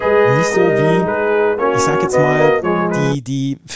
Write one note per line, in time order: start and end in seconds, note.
0.00 0.53 G#3
0.00 0.50 G#4
0.00 0.52 B4
0.00 1.05 D#5
0.52 1.05 G3
0.52 1.57 D#4
0.52 1.03 A#4
1.03 1.57 G#3
1.03 1.55 G#4
1.03 1.58 B4
1.57 2.10 A#3
1.57 2.11 C#4
1.57 2.62 F#4
1.57 2.10 C#5
2.11 2.37 B3
2.11 2.61 B3
2.11 2.62 D#5
2.37 2.62 A#3
2.61 3.14 F3
2.61 3.15 G#3
2.61 3.15 G#4
2.61 2.89 C#5
2.90 3.15 B4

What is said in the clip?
nicht so wie, ich sag jetzt mal, die, die